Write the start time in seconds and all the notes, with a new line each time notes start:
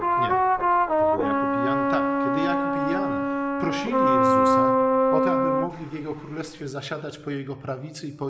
0.00 F4
0.29 F#4
0.59 F4
0.88 D#4
1.20 C#4
3.89 C4